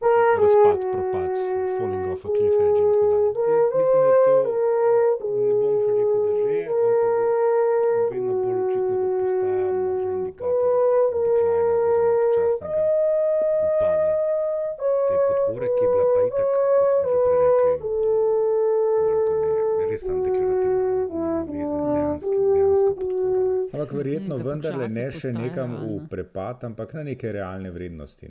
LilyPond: \new Staff \with { instrumentName = "horn" } { \time 4/4 \tempo 4 = 81 ais'8 gis'8 fis'2 gis'4~ | gis'8 ais'8 c''4 ais'4 gis'4~ | gis'4 ais'2 fis'4~ | fis'2 b'4 ais'4~ |
ais'4 dis''2. | cis''4 b'4 cis''4 b'4 | a'2. fis'4~ | fis'8 e'8 d'4 g'4 fis'4 | }